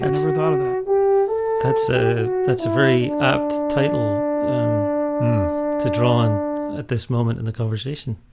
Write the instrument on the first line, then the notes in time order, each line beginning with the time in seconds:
horn
0.00 F#4
0.86 G4
1.28 A4
1.93 G4
2.16 F#4
2.58 E4
3.00 D4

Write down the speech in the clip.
That's, I never thought of that. That's a that's a very apt title um, mm. to draw on at this moment in the conversation.